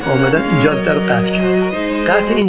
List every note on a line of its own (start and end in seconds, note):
0.00 0.34 A#3
0.00 0.69 C#4
0.00 1.38 C#5
0.00 0.34 F#5
0.34 0.69 G#3
0.34 0.70 F5
0.69 1.74 F#3
0.69 1.38 A#4
0.69 2.42 D#5
1.39 1.72 F#4
1.39 1.56 C5
1.60 1.70 A#4
1.70 2.42 G#3
1.70 2.06 D#4
1.70 2.39 C5
2.06 2.23 G#4
2.27 2.42 F#4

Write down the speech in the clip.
آمدن این جاده رو قطع کردن. قطع این